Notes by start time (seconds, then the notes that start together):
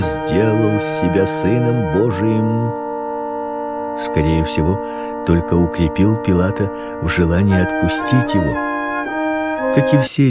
0.00 D#3 D#4 A#4 G5
2.04 A#3 D4 F5
7.48 D#4 G5
7.98 D4 F4 G#5
8.26 D#4 A#5
8.54 F4 G#5
9.05 D#4 G5
9.56 C4 C5 G#5